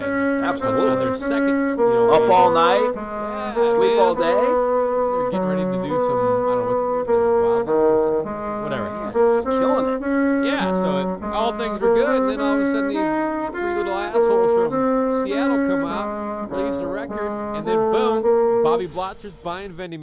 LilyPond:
\new Staff \with { instrumentName = "bassoon" } { \time 4/4 \tempo 4 = 102 cis'4 c'4 cis'4 ais4 | b4 gis4 ais4 b4~ | b4 fis4 b2 | ais4 dis4 gis4. ais8 |
c'4 cis'4 fis4 gis4 | ais8 c'8 cis'4 dis'4 f'4 | ais4 c'4 cis'4 gis4 | cis4 gis4 a4 ais4 | }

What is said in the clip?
and Absolutely. on, their second you know Up all of- night, yeah sleep man. all day? They're getting ready to do some I don't know what's what was it Wildlife their second record whatever Man, it's killing it. yeah so it, all things were good and then all of a sudden these three little assholes from Seattle come out release a record and then boom Bobby Blotzer's buying vending